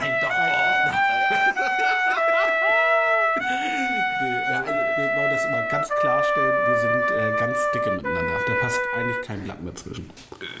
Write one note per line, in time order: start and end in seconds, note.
0.00 0.30 E5
0.30 0.91 F#5
0.92 1.54 G5
1.55 2.16 F#5
2.16 3.40 E5
3.40 4.64 F#5
4.66 5.89 E5
5.89 8.03 D5
8.03 9.26 B4